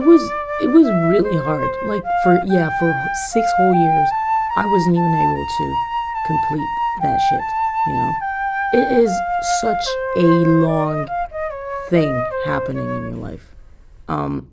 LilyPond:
\new Staff \with { instrumentName = "flute" } { \time 4/4 \tempo 4 = 146 d''2 e''4 c''4~ | c''4 f''4 g''2 | f''4 g''4 a''4 ais''4 | a''4 ais''2 a''4 |
ais''4 g''4 a''2 | g''2 f''2 | c''2 d''8 dis''8 f''8 dis''8 | cis''4 dis''4 c''4 cis''4 | }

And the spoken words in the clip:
was it was really hard. Like for yeah, for six whole years, I wasn't even able to complete that shit. You know, it is such a long thing happening in your life. Um,